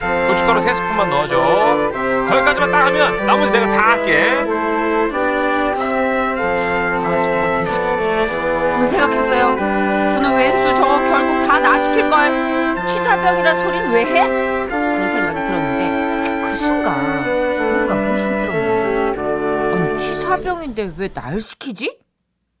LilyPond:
<<
  \new Staff \with { instrumentName = "trumpet" } { \time 4/4 \tempo 4 = 94 f''4 c''4 d''4 e''8 f''8 | d''2 e''4 c''4 | d''4 e''4 f''4 e''4 | d''2 c''4 b'4 |
e''4 c''4 g''2 | a''2 e''4 f''4 | g''2 fis''2 | e''2 d''2 | }
  \new Staff \with { instrumentName = "flute" } { \time 4/4 a'2 b'4 c''4~ | c''4 b'8 a'8 b'4 a'4 | g'2 a'2~ | a'4 gis'4 e'8 fis'8 g'4~ |
g'2. c''4~ | c''2. a'4~ | a'2. b'4~ | b'4 a'8 g'8 fis'2 | }
  \new Staff \with { instrumentName = "cello" } { \time 4/4 c'4 f'2 g'4 | a'4 g'4 e'2 | d'4 c'2. | b8 a8 b4 c'4 d'4 |
c'4 e'4 d'4 e'4 | f'2 g'4 f'4 | e'2 d'2~ | d'4 cis'4 a2 | }
  \new Staff \with { instrumentName = "bassoon" } { \time 4/4 f2 e8 d8 c4 | f4 g4 gis4 a4 | b4 c'4 f2~ | f4 e4 a4 g4 |
c4 c'4 b4 c'4 | f2 c'4 d'4 | cis'2 d'8 cis'8 b8 a8 | g4 a4 d2 | }
>>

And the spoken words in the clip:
고춧가루 세 스푼만 넣어줘. 거기까지만 딱 하면 나머지 내가 다 할게. 아, 저거 진짜. 전 생각했어요. 저는 웬수 저거 결국 다 나 시킬걸. 취사병이란 소린 왜 해? 하는 생각이 들었는데 그 순간 뭔가 의심스러운 거예요. 아니 취사병인데 왜 날 시키지?